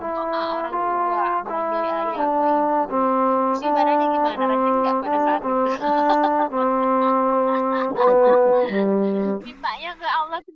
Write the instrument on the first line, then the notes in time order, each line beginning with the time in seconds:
trombone
0.00 E4
0.71 F4
1.49 E4
2.16 D4
2.89 C4
3.60 D4
4.36 C4
5.04 D4
5.42 C4
5.79 D4
6.50 C4
7.96 B3
8.68 G3